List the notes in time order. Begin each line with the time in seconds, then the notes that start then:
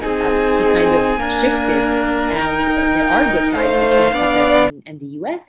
0.00 C4 D#4 G#4 G#5
1.17 A#3 D4 A#4
2.34 D#4 G5
3.51 A3 C5 F5
4.11 B3 D4 D5